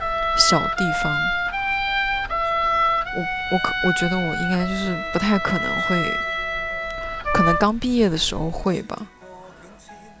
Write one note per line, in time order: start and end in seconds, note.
0.00 0.76 E5
0.76 1.52 F5
1.52 2.28 G5
2.29 3.04 E5
3.05 4.57 F#5
4.58 7.24 E5
7.24 7.62 D5